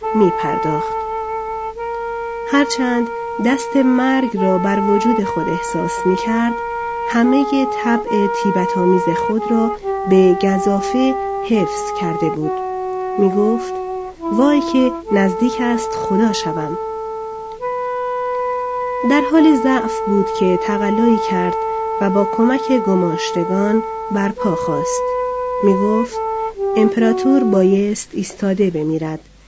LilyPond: \new Staff \with { instrumentName = "saxophone" } { \time 4/4 \tempo 4 = 69 a'2 ais'2~ | ais'4 a'4 ais'2~ | ais'16 gis'4 ais'4. gis'8 g'8.~ | g'4~ g'16 gis'4 fis'4.~ fis'16~ |
fis'16 e'4 a'2~ a'8.~ | a'16 b'2 a'4.~ a'16~ | a'1 | b'2 a'8 g'8 fis'4 | }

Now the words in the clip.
می پرداخت. هرچند دست مرگ را بر وجود خود احساس می کرد همه طبع تیبت آمیز خود را به گذافه حفظ کرده بود می گفت وای که نزدیک است خدا شوم در حال ضعف بود که تقلایی کرد و با کمک گماشتگان برپا خواست می گفت امپراتور بایست ایستاده بمیرد